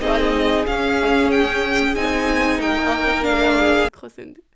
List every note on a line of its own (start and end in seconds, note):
0.00 0.65 C4
0.00 0.66 D#4
0.00 2.61 G#4
0.00 0.65 D#5
0.66 1.95 C#4
0.66 1.30 F5
1.30 1.95 G5
1.95 2.59 C4
1.95 3.22 D#4
1.95 2.60 G#5
2.59 3.89 A#3
2.59 3.58 A#4
2.59 3.24 G5
3.22 3.87 D4
3.22 3.89 F5
3.58 3.89 G#4